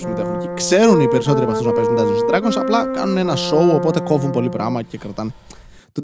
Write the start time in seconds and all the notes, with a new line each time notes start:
0.00 F3
0.83 A#3
1.24 A3
1.62 A#3
2.40 C4
3.20 F3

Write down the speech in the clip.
συμμετέχουν εκεί. Ξέρουν οι περισσότεροι από αυτούς να παίζουν Dungeons and Dragons, απλά κάνουν ένα show, οπότε κόβουν πολύ πράγμα και κρατάνε. Το